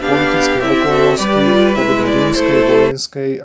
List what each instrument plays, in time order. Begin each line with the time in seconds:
0.00 cello B3, viola D4, violin G4 F5
0.60 cello C4, viola E4, violin E5
0.87 viola F#4, violin A4
1.17 cello G3, viola G4, violin B4 D5
1.44 viola F4
1.75 cello G#3, viola E4, violin E5
2.06 violin D5
2.33 cello A3, violin A4 C5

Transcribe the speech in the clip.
politické okolnosti v podobe rímskej vojenskej